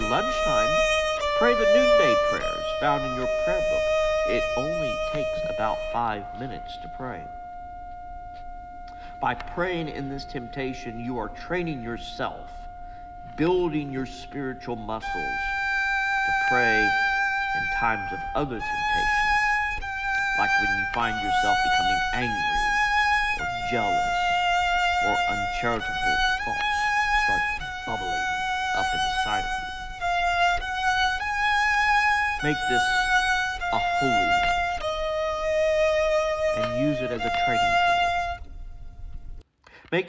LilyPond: \new Staff \with { instrumentName = "violin" } { \time 4/4 \tempo 4 = 50 dis''4 d''4 dis''2~ | dis''4 f''2.~ | f''1~ | f''8 g''2. gis''8~ |
gis''8 g''4 fis''4 gis''4 f''8~ | f''4. fis''8 gis''4 fis''4~ | fis''4 f''8 fis''8 gis''4 fis''4 | f''4 dis''2 f''4 | }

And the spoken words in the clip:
lunchtime, Pray the noonday prayers found in your prayer book. It only takes about five minutes to pray. By praying in this temptation, you are training yourself, building your spiritual muscles to pray in times of other temptations, like when you find yourself becoming angry or jealous or uncharitable thoughts start bubbling up inside of you. Make this a holy Lent and use it as a training field. Make